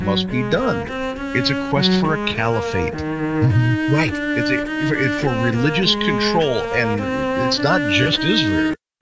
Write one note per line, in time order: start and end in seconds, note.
0.00 0.28 F#3
0.30 0.57 G#3
0.57 0.86 A#3
0.88 1.17 C4
1.17 1.75 C#4
1.75 2.04 F#3
2.06 2.35 G#3
2.35 2.93 A#3
2.93 3.50 D#3
3.50 4.08 D#4
4.09 4.66 D4
4.66 4.94 D#4
4.94 5.23 D4
5.25 5.53 C4
5.53 5.83 A#3
5.83 6.41 G#3
6.42 6.98 A#3
6.98 7.56 C4
7.56 8.14 D4
8.15 8.74 D#4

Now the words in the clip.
must be done. It's a quest for a caliphate. Mm-hmm. Right. It's a, it's for religious control, and it's not just Israel.